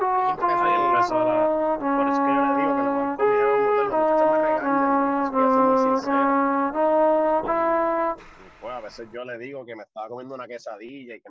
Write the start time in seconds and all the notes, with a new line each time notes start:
0.00 F#4
0.41 F4
1.08 D#4
1.79 C#4
3.19 G#4
3.91 D#4
4.61 C#4
5.31 C4
6.02 C#4
6.73 D#4
7.46 E4